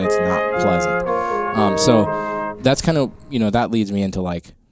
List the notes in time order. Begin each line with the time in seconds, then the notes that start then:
0.00 G#3 G#4 C5 D#5
0.52 F3 F5
1.05 A#3 F4 C#5
1.27 G#3 A#4
1.42 G#4
1.54 G3 D#4 A#4
1.80 D#3
2.04 G#3 G#4 C5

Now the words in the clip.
It's not pleasant. Um, so that's kind of you know that leads me into like